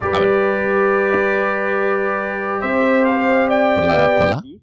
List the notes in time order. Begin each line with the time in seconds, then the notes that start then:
0.01 G3 G4 B4 D5
2.60 C4 C5 E5
3.05 F5
3.48 D5 G5
3.91 B3